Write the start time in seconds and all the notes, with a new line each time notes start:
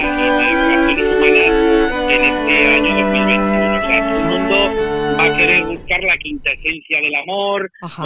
0.00 B3 D4 B4 G5
0.48 C#4 E4
0.94 D4 F#4 A4 F#5
1.44 C#4 E4
1.88 B3 D4 B4
2.37 A3
2.87 G3 E5
3.81 A3 C#4 A4
4.76 D3 A3 F#5